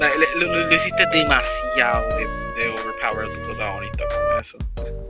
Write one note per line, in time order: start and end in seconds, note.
0.00 0.43 C#5
0.45 0.89 D#5
0.90 1.32 E5
1.32 2.20 D#5
2.20 3.96 C#5
3.99 4.39 D5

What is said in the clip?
Lo, lo- lo hiciste demasiado de, de overpower a tu protagonista con eso.